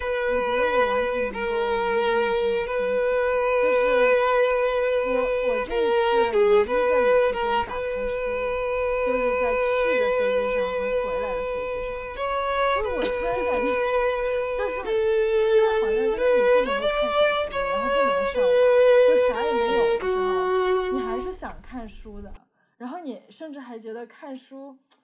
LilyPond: \new Staff \with { instrumentName = "violin" } { \time 4/4 \tempo 4 = 90 b'2 ais'2 | b'1~ | b'8 ais'4 gis'8 b'4 ais'8 b'8~ | b'1~ |
b'2~ b'16 cis''4 b'8.~ | b'2~ b'16 a'4.~ a'16~ | a'16 b'8. cis''16 d''4 cis''4~ cis''16 b'8~ | b'4 ais'4 fis'2 | }